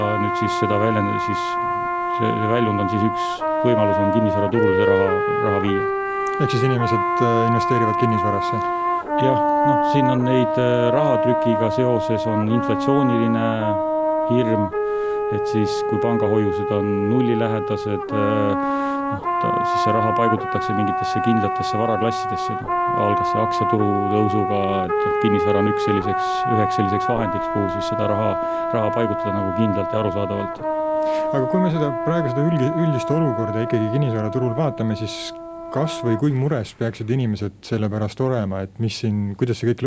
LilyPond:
\new Staff \with { instrumentName = "trombone" } { \time 4/4 \tempo 4 = 53 f'2. dis'4 | ais'8 gis'8 g'4 f'2 | d'4 dis'2 cis'4 | dis'4 gis'2. |
cis'4 f'4 fis'2 | f'4 fis'4 gis'4 fis'4 | e'2. dis'4 | e'1 | }